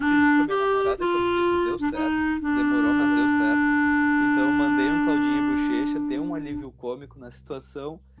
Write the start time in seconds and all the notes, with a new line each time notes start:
0.00 D4
0.47 G4
0.98 F4
1.78 D4
1.92 D#4
2.40 D4